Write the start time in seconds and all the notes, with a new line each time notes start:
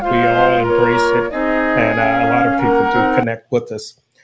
0.00 G#3 F4 C5 F5
0.63 A#3 A#4 C#5
1.30 C4 D#4 G#4 D#5
1.95 C#4 F5
2.58 A#3 A#4 F#5
2.91 C4 D#4